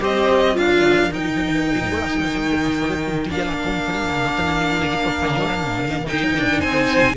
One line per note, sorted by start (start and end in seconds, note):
0.00 0.57 C4
0.00 0.53 G4
0.00 0.54 C5
0.00 0.57 D#5
0.53 1.11 D4
0.53 1.08 F4
0.53 6.60 A#4
0.53 1.12 F5
1.11 2.19 D#4
1.11 3.29 D#4
1.11 3.31 G5
2.19 3.29 D#3
3.29 6.06 A#3
3.29 6.04 D4
3.29 6.06 F5
6.06 7.14 D#4
6.06 6.36 D#4
6.06 6.60 G5
6.36 6.63 D4
6.60 7.14 C4
6.60 7.14 C5
6.60 7.14 G#5